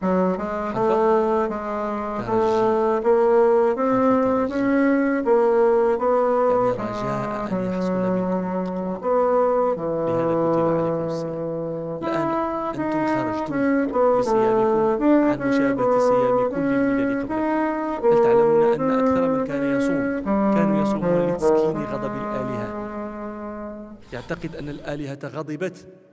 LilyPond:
\new Staff \with { instrumentName = "bassoon" } { \time 4/4 \tempo 4 = 80 fis8 gis8 a4 gis4 a4 | ais4 c'4 cis'4 ais4 | b4 gis4 fis2 | b4 e2. |
e'4 dis'4 cis'8 b8 a4 | d'8 cis'8 b4 cis'4 dis'4 | ais4 c'4 cis'4 g4 | f8 dis8 gis2. | }